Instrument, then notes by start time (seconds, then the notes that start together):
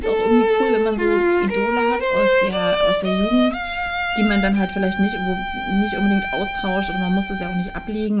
violin
0.02 A4
0.97 F4
1.49 A#4
2.00 C5
2.52 D5
3.04 D#5
3.53 F5
4.55 G5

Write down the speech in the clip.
es auch irgendwie cool, wenn man so Idole hat aus der, aus der Jugend, die man dann halt vielleicht nicht, wo, nicht unbedingt austauscht oder man muss es ja auch nicht ablegen